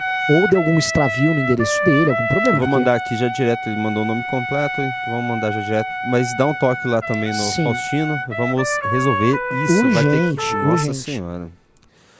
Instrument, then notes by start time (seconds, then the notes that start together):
trumpet
0.00 F#5
0.54 E5
1.58 D5
2.08 E5
2.61 F#5
7.01 E5
7.25 F#5
8.30 E5
8.57 D5
8.81 C#5
9.32 B4
10.37 A4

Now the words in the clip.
Ou deu algum extravio no endereço dele, algum problema. Eu vou porque- mandar aqui já direto, ele mandou o nome completo, então vamos mandar já direto. Mas dá um toque lá também no Sim. Faustino, vamos resolver isso. Vai ter Urgente, que... Nossa urgente. Senhora.